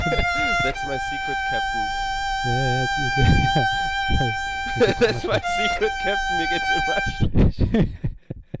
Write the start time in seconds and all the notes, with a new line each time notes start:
0.00 F5
0.74 G5
5.42 F5
5.81 G5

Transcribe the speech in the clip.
That's my secret captain. Ja, ja, ja. That's my secret captain, mir geht's immer schlecht.